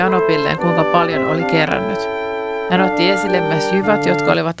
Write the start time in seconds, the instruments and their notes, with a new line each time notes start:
0.00 tuba A3, trombone E4, horn A4
0.07 trumpet C5
0.56 tuba B3, trombone D4, horn G4, trumpet D5
1.10 tuba C4, trombone C4, trumpet E5
1.39 trombone D4, trumpet F5
1.65 tuba C#4, trombone E4, horn A4, trumpet G5
2.73 trombone D4, tuba D4, trumpet F5
3.26 tuba G3, horn A#4, trumpet G5
3.82 tuba D3, horn A4, trumpet F5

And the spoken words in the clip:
Anopilleen, kuinka paljon oli kerännyt. Hän otti esille myös jyvät, jotka olivat